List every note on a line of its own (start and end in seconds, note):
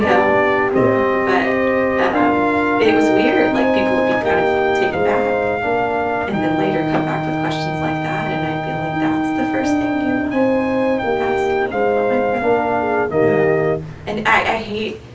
0.00 0.71 B3
0.00 0.72 D4
0.00 1.43 G4
0.00 0.70 D5
0.71 2.11 C4
0.71 1.43 C4
0.71 2.14 D#5
1.43 2.12 G4
1.43 2.11 C5
2.11 2.81 D4
2.11 2.84 F4
2.11 3.51 A#4
2.11 2.83 F5
2.82 3.50 D#4
2.82 5.60 D#4
2.82 3.53 G5
3.50 4.19 C4
3.50 4.21 C5
3.50 4.23 G#5
4.21 4.91 A#3
4.21 4.91 G4
4.21 4.92 G5
4.92 5.63 G#3
4.92 5.61 C5
4.92 6.32 F5
5.60 6.31 A#3
5.60 6.29 D4
5.60 10.32 A#4
6.29 8.91 D#3
6.29 12.39 D#4
6.29 10.30 G5
8.91 9.61 D#4
9.62 10.31 D4
10.30 11.01 C4
10.30 11.02 C5
10.30 10.98 G#5
10.98 11.71 A#3
10.98 11.68 G5
11.04 11.71 G4
11.70 12.41 G#3
11.70 12.41 C5
11.70 13.10 F5
12.40 13.09 A#3
12.40 13.09 D4
12.40 12.77 A#4
12.78 13.13 G#4
13.09 13.79 D#3
13.09 13.79 A#3
13.09 13.83 G4
13.09 13.80 D#5